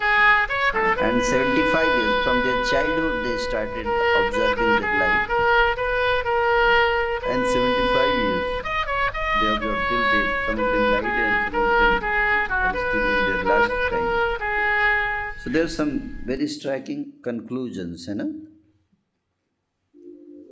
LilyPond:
\new Staff \with { instrumentName = "oboe" } { \time 4/4 \tempo 4 = 125 gis'4 cis''8 a'8 b'2~ | b'1 | ais'4 b'8 ais'8 gis'4 ais'4 | b'4 ais'2 b'4~ |
b'2 dis''8 cis''8 dis''4 | cis''2 b'4 gis'4 | ais'4 gis'4 fis'8 b'4. | ais'8 b'8 ais'4 gis'2 | }